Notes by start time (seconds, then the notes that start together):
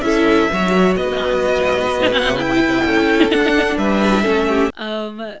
0.00 C#4 E4 A4 E5
0.51 F#3 F#4 C#5
0.96 B3 B4 D#5
2.14 F#5
2.36 E4 G5
2.84 C#4 A4
3.30 D4 F#5
3.77 G3 B4 E5
4.22 A3 C#4 A4
4.48 G4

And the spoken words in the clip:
was funny that you had put it Put on on, as and I was like, "Oh my god!" Yeah. Um,